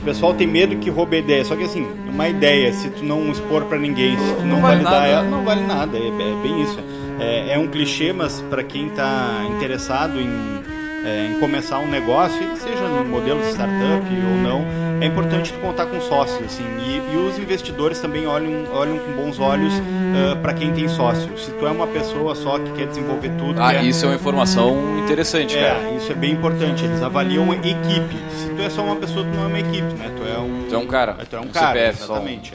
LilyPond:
\new Staff \with { instrumentName = "cello" } { \time 4/4 \tempo 4 = 62 gis,4 gis4 g4 gis4 | g8 f8 g4 gis4 cis4~ | cis4 gis4 cis'4 dis'4 | e'4 b8 a8 g8 fis8 e4 |
b4 c'4 b2 | g8 fis8 e4 a4 d4 | e4 fis8 gis8 a4 e4 | fis8 e8 dis4 e4 b,4 | }